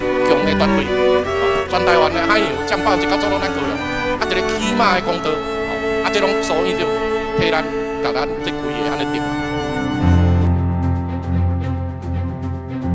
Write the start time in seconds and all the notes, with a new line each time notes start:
0.00 B3 D4 F#4 B4
0.40 G3 B4
0.62 E4 A#4 C#5
0.82 B3 F#4 B4 D5
1.22 A#3 G4 C#5 E5
1.66 B3 F#4 B4 D5
2.09 C#4 E4 A4 E5
2.50 D4 F#5
3.37 C#4
3.74 B3 B4 G5
4.19 A3 F#4 F#5
4.59 G3 B4 E5
5.00 A3 C#4 A4
8.36 D3 D4 F#5